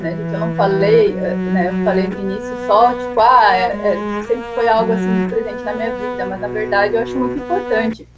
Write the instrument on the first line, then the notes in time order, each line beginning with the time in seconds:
cello
0.00 E3
1.06 F#3
2.13 B3
3.20 A#3
3.71 G#3
4.24 A#3
4.78 F#3
5.29 B3
6.35 B2
7.37 B3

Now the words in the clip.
né, gente? Eu não falei, eh, né? Eu falei no início só, tipo, ah, é, é, sempre foi algo assim muito presente na minha vida, mas na verdade eu acho muito importante.